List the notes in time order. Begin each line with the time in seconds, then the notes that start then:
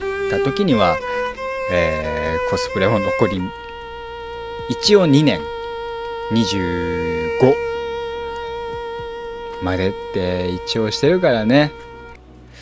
0.00 G4
0.69 C5
1.00 B4
1.36 C5
2.03 B4
2.68 C5
3.38 A#4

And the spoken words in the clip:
た時には、えー、コスプレも残り 一応2年 25までって一応してるからね。